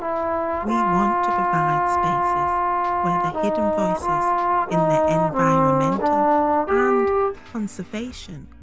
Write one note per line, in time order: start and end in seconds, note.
0.00 0.67 E4
0.68 3.33 F4
3.33 4.00 D#4
4.01 4.68 F4
4.68 5.32 D#4
5.32 5.99 C4
6.01 6.67 D4
6.67 7.33 G4